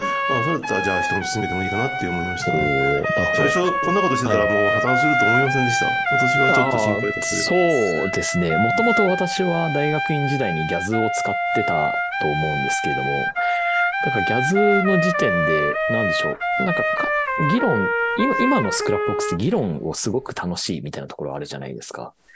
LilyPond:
\new Staff \with { instrumentName = "trumpet" } { \time 4/4 \tempo 4 = 99 cis''4 gis''4 fis''2 | f''4 dis''4 cis''4 dis''4 | f''4 g''4 f''4 e''4~ | e''2 f''4 g''4~ |
g''2 f''2 | g''2 f''4 g''4 | f''8 dis''8 d''4 dis''4 f''8 dis''8 | d''8 c''8 ais'4 c''8. ais'16 gis'4 | }